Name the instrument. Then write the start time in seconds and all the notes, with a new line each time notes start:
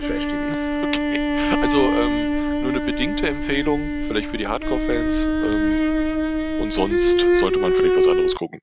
viola
0.00 D4
4.60 D#4
6.90 F4
7.47 F#4